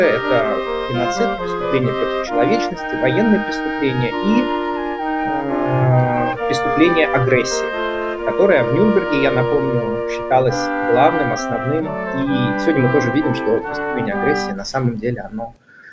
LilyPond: <<
  \new Staff \with { instrumentName = "flute" } { \time 4/4 \tempo 4 = 132 dis''2 f''4 c''8 d''8 | dis''4 f''4 g''2~ | g''8 gis''8 ais''4. gis''8 g''4 | gis''4 g''4 f''4 g''8 f''8 |
dis''2 d''2~ | d''2. f''4~ | f''4 e''4 d''8 c''8 b'4 | c''4 a'2 g'4 | }
  \new Staff \with { instrumentName = "oboe" } { \time 4/4 ais'4 c''2~ c''8 b'8 | c''4 ais'2.~ | ais'1~ | ais'4. c''8 d''2 |
c''2 ais'2~ | ais'2. g'4~ | g'2 a'4 g'4~ | g'2 fis'4 g'4 | }
  \new Staff \with { instrumentName = "clarinet" } { \time 4/4 g'2 f'8 g'8 gis'4 | g'4 f'4 dis'2~ | dis'4 f'2 dis'4 | f'4 dis'4 ais'8 gis'8 g'4~ |
g'4 f'2.~ | f'2. d'4~ | d'4 c'4 a4 d'4 | c'4 e'4 d'8 c'8 b4 | }
  \new Staff \with { instrumentName = "bassoon" } { \time 4/4 dis'8 d'8 c'8 ais8 gis8 g8 f4 | c'4 d'4 dis'2~ | dis'4 d'2 dis'4 | d'4 dis'4 ais4 b4 |
c'8 ais8 a4 ais2~ | ais2. b4~ | b4 c'4 fis4 g4 | e4 c4 d4 g4 | }
>>